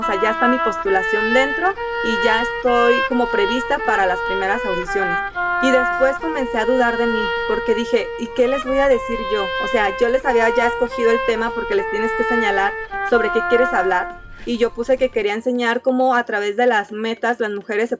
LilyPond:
\new Staff \with { instrumentName = "oboe" } { \time 4/4 \tempo 4 = 135 e'2 a'2 | ais'2 c''4 ais'4~ | ais'8 a'8 ais'4 b'4 g'4 | f'2 ais'2~ |
ais'2. dis''8 cis''8 | c''2. ais'4~ | ais'8 c''4 ais'4 a'4.~ | a'4 g'8 f'2~ f'8 | }